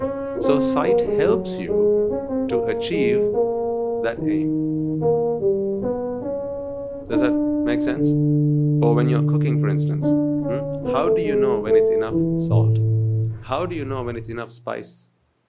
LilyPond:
\new Staff \with { instrumentName = "tuba" } { \time 4/4 \tempo 4 = 144 cis'4 c'4 ais8 gis8 fis4 | gis4 cis'8 c'8 ais4 gis4 | ais2 dis2 | ais4 g4 b4 cis'4~ |
cis'4 d'2 d4~ | d1 | d'4 cis'4 b8 a8 gis4 | a4 e4 a,2 | }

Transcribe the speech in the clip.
So sight helps you to achieve that aim. Does that make sense? Or when you're cooking, for instance, hmm? how do you know when it's enough salt? How do you know when it's enough spice?